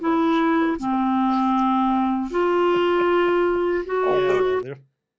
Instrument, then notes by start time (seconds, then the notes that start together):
clarinet
0.00 E4
0.78 C4
2.30 F4
3.85 F#4